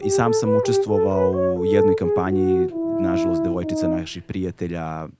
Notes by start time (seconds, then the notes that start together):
0.00 G4
0.23 A4
0.43 B4
0.63 G4
0.88 A4
1.10 B4
1.33 C#5
1.56 A4
2.00 G#4
2.26 F#4
2.70 E4
3.60 D#4